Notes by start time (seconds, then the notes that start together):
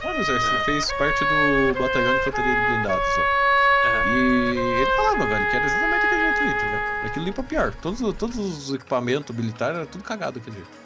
0.00 D#5
0.88 C#5
1.74 C5
2.32 G#4
2.87 C#5
4.55 C5
5.11 G#4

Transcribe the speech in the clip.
Não do exército, ele fez parte do batalhão de infantaria de blindados lá. Aham. E ele falava, velho, que era exatamente aquele jeito ali, tá ligado? Aquilo ali pra pior. Todos, todos os equipamentos militares eram tudo cagado daquele jeito.